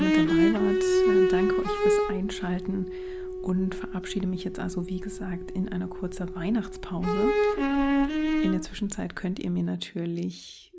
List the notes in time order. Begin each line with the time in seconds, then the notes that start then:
0.00 D#4
0.27 E4
0.56 F#4
1.64 G#4
2.17 F#4
7.03 G#4
7.57 C#4
8.08 D#4